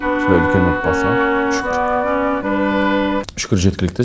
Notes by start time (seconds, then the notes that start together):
0.00 B3 D4 F#4 B4
0.82 A#3 C#4 C#5
1.60 B3 D5
2.03 C#4
2.41 G3 D4 B4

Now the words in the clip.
Осындай үлкен отбасыға? Шүкір. Шүкір жеткілікті.